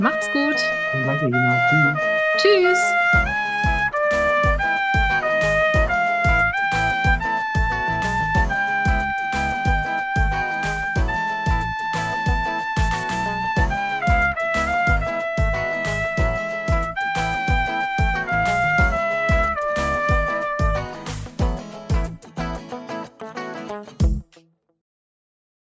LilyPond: \new Staff \with { instrumentName = "trumpet" } { \time 4/4 \tempo 4 = 92 dis''2 f''4 dis''4 | f''4 gis''4 d''4 g''4 | dis''4 f''4 g''4 a''4~ | a''4 g''2.~ |
g''4 a''2.~ | a''4 g''8 f''8 e''8 f''8 e''4~ | e''2 g''2 | f''4 e''4 d''2 | }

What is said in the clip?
Macht's gut. Vielen Dank, Regina. Tschüss. Tschüss!